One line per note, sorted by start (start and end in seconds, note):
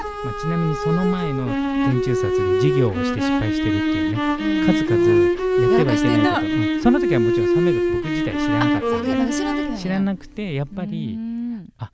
0.00 1.46 G#4
1.46 1.92 C#4
1.92 2.90 F#4
2.94 3.17 B3
3.17 3.41 C#4
3.41 4.14 D#4
4.14 4.38 D4
4.38 4.86 D#4
4.86 5.35 F4
5.38 5.85 F#4
5.85 6.32 D4
6.32 6.81 D#4
6.83 8.03 F4
8.03 8.27 D#4
8.32 8.81 D4
8.81 9.03 A#3
9.03 9.27 C4
9.27 9.76 D4